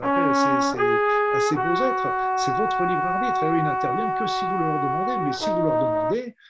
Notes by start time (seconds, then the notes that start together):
0.02 C#4
0.76 G#4
1.56 F#4
5.41 D#4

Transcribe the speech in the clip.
appel à ces, beaux êtres. C'est votre libre arbitre et eux, ils n'interviennent que si vous leur demandez. Mais si vous leur demandez,